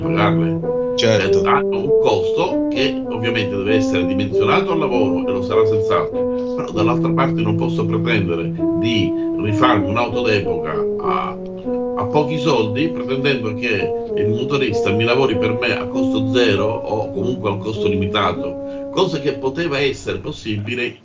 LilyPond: \new Staff \with { instrumentName = "tuba" } { \time 4/4 \tempo 4 = 98 e4 b4 g4 a4 | d'8 c'8 b4 c'4 g4 | c'8 b8 a4 b4 e4~ | e2 e'4. dis'8 |
cis'8 b8 ais8 gis8 fis4 b4~ | b2~ b8 ais8 gis4 | ais4 b4 c'4 cis'4 | fis4 gis4 cis'2 | }